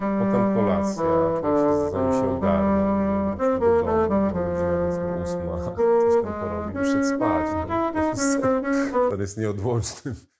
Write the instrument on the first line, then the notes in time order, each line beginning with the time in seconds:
bassoon
0.00 G3
0.96 E3
1.41 D3
1.93 C3
2.40 G3
3.37 C4
3.59 A#3
3.85 A3
4.08 G3
4.32 F3
5.76 A#3
6.23 G#3
6.73 C#4
7.19 D#4
7.68 E4
7.93 D#4
8.16 C#4
8.41 C4
8.61 C#4
8.91 B3